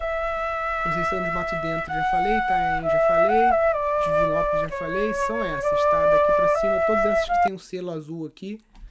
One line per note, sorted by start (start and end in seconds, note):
0.00 1.87 E5
1.87 2.81 F#5
2.82 3.28 E5
3.28 3.51 F#5
3.51 3.73 E5
3.73 4.67 D5
4.69 5.62 C#5
5.62 6.54 D5
6.54 7.25 E5
7.28 7.48 F5